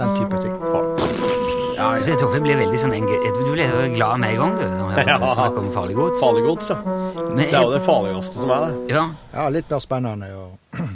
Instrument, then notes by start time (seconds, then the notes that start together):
bassoon
0.00 G3
0.29 F#3
0.58 E3
1.17 B3
1.77 C4
2.08 B3
2.38 A3
2.98 B3
3.56 E3
4.18 F#3
5.35 B2
5.93 B3
6.22 A#3
6.54 G#3
6.83 F#3
7.13 E3
7.73 F#3
8.34 B2